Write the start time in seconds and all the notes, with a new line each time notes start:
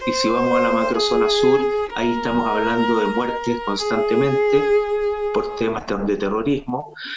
0.00 C5
0.94 G#4
1.89 A#4
3.78 G#4